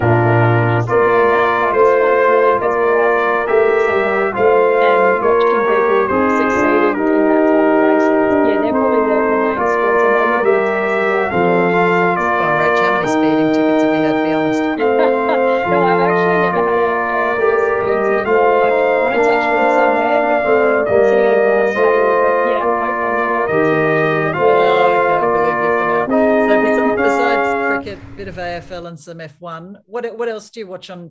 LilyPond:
<<
  \new Staff \with { instrumentName = "trumpet" } { \time 4/4 \tempo 4 = 69 ais'4 d''4 c''4 d''4 | e''4 f''4 cis''4 c''4 | ais'2 c''4 d''4 | e''4 f''4 d''4 g''4~ |
g''4 f''4. dis''8 d''4~ | d''8 dis''8 f''2. | dis''2 d''4 dis''4 | f''4 d''4 dis''4 f''4 | }
  \new Staff \with { instrumentName = "horn" } { \time 4/4 f'4 ais'4 c''4 ais'4~ | ais'4 c''4 ais'4 dis'8 f'8 | g'2 a'4 ais'4~ | ais'4 a'4 ais'2~ |
ais'4 c''4 a'4 ais'4~ | ais'4 c''4 ais'8 c''8 d''4~ | d''4 c''4 ais'2 | c''4 ais'4 gis'2 | }
  \new Staff \with { instrumentName = "trombone" } { \time 4/4 d'4 f'2. | g'4 f'4. g'8 gis'4 | dis'2. f'4 | g'4 c'8 f'4. dis'4~ |
dis'4 c'4 f'2 | g'4 f'8 dis'8 d'4. c'8 | ais4 f'2 g'4 | f'2 dis'4 cis'4 | }
  \new Staff \with { instrumentName = "tuba" } { \time 4/4 ais,4 ais4 a4 ais4 | a8 g8 a4 ais4 c'8 d'8 | dis'4. d'8 c'4 ais4 | g4 f4 ais4 dis'4~ |
dis'4 a4 f4 ais4 | a8 g8 a4 ais4. a8 | g4 a4 ais4 dis4 | a4 ais4 c'4 cis'4 | }
>>